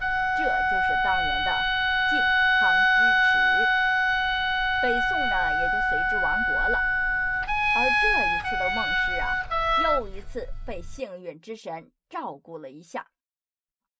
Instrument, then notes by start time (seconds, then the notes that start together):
oboe
0.00 F#5
7.47 G#5
8.44 F#5
9.50 E5